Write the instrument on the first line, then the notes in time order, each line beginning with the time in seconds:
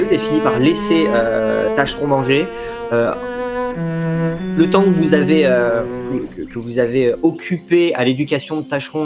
cello
0.00 A3
0.61 G#3
1.23 A3
1.89 A#3
3.13 B3
3.74 E3
4.38 F#3
5.61 B2